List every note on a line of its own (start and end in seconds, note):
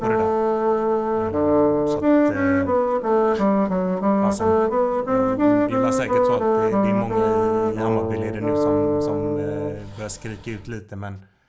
0.00 1.31 A3
1.31 1.98 D3
2.00 2.33 D4
2.33 2.65 C#4
2.65 2.99 B3
3.02 3.36 A3
3.37 3.68 G3
3.68 4.00 F#3
4.00 4.34 G3
4.38 4.69 A3
4.69 5.03 B3
5.05 5.37 C4
5.37 5.69 D4
5.69 6.03 C4
6.07 6.38 B3
6.38 6.70 A3
6.70 7.04 G3
7.08 7.73 A3
7.73 8.39 A2
8.39 9.74 D3